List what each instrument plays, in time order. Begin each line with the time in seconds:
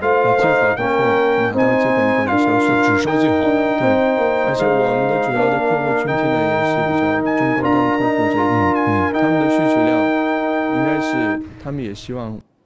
0.00 tuba A3, trombone F4, horn C5, trumpet F5
0.40 trombone D#4
0.76 tuba A#3, trombone C#4, horn A#4, trumpet G5
1.52 tuba C4, trombone D#4, horn C5, trumpet G#5
2.26 tuba D4, trombone F4, horn A#4, trumpet F5
3.04 tuba D#4, trombone D#4, trumpet G5
3.43 tuba D4
3.79 tuba C4, horn C5
4.17 tuba A#3
4.58 tuba G#3, trumpet F5
5.32 tuba A#3, trombone D4, horn A#4
6.07 tuba D#3, trombone D#4, trumpet G5
6.85 tuba D#4
7.25 trumpet G#5
7.61 tuba D4, trombone F4, trumpet A#5
8.00 trombone D#4
8.37 trombone F4
8.75 trumpet G#5
9.12 tuba D#4, trombone D#4, trumpet G5